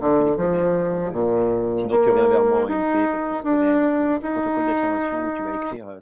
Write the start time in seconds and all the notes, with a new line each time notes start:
0.00 D3
0.37 F3
1.12 A#2
1.90 A#3
2.67 D#4
3.43 D4
4.22 D#4